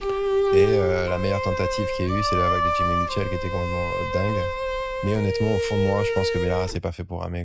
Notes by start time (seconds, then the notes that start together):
0.00 G4
1.05 C5
2.08 D5
3.08 C5
5.14 A#4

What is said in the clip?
Et euh, la meilleure tentative qu'il y a eu, c'est la vague de Jimmy Mitchell qui était complètement euh, dingue. Mais honnêtement, au fond de moi, je pense que Bellara, c'est pas fait pour ramer,